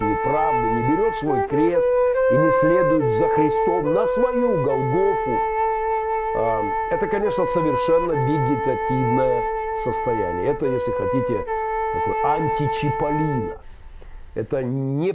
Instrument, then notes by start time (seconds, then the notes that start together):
flute
0.00 A4
1.25 G4
1.50 A4
1.72 B4
2.14 C5
2.99 A4
3.84 B4
4.68 A4
7.23 B4
8.10 A4
10.62 B4
11.46 A4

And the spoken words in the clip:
неправды, не берет свой крест и не следует за Христом на свою Голгофу. А, это, конечно, совершенно вегетативное состояние. Это, если хотите, такой античиполлино. Это не